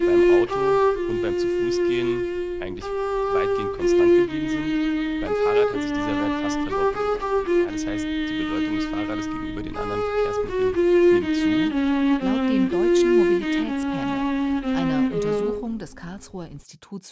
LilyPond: \new Staff \with { instrumentName = "viola" } { \time 4/4 \tempo 4 = 123 f'4 g'4 f'2~ | f'4.~ f'16 g'2 f'16~ | f'8. dis'2 gis'4 d'16~ | d'4.~ d'16 g'8 gis'8 g'8 f'8 dis'16~ |
dis'1 | gis'4. fis'8 f'4 dis'4 | cis'4 c'4 f'4. dis'8 | cis'2 c'4 gis4 | }